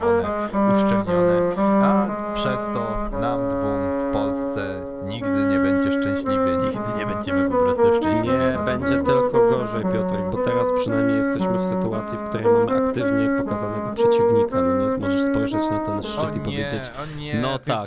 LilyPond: \new Staff \with { instrumentName = "bassoon" } { \time 4/4 \tempo 4 = 116 ais8 gis8 g4 f4 g4 | gis2 cis2~ | cis2 cis'2 | c'4 gis4 cis'8 b8 ais8 dis'8 |
c'8 gis8 cis'8 b8 ais8 gis8 fis4 | b4 cis'4 fis4 gis4 | ais8 c'8 cis'4 gis4 ais4 | c'4 cis'4 dis'4 gis4 | }